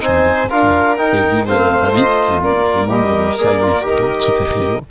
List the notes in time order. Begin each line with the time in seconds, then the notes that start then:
0.00 C4 D#4 C5 G#5
0.49 D4 F4 A#4 F5
0.97 D#4 G5
1.44 A3 C4 C5 F5
1.91 F4 D#5
2.42 A#3 A#4 D5
2.88 G3 G4 D#5
3.37 A#3 G#4 D5
3.61 F4
3.82 D#3 G4 D#5